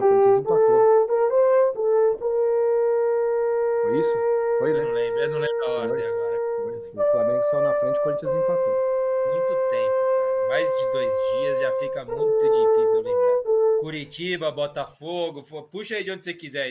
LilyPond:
\new Staff \with { instrumentName = "horn" } { \time 4/4 \tempo 4 = 138 g'4 a'4. ais'8 c''4 | a'4 ais'2.~ | ais'1~ | ais'1 |
d''2. c''4~ | c''1~ | c''2.~ c''8. ais'16 | a'2 b'4 a'4 | }